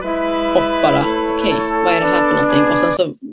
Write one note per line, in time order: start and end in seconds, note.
0.00 1.00 G#3
0.00 1.99 E4
0.00 1.48 B4
0.00 1.02 E5
1.00 1.98 A3
1.00 1.99 C#5
1.49 2.47 A4
1.99 2.97 B3
1.99 2.97 D4
1.99 2.97 D5
2.47 2.96 G#4